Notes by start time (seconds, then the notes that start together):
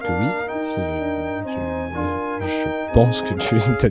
0.00 A#3 D4 A#4 F5
0.46 D#4 G5
0.98 D4
1.43 C4 C5 G#5
1.92 D4 F4 A#4
2.39 D#4 G5
2.88 C4 G#4 G#5
3.37 C#4 G#4 F5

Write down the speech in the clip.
que oui. Si je, pense que tu as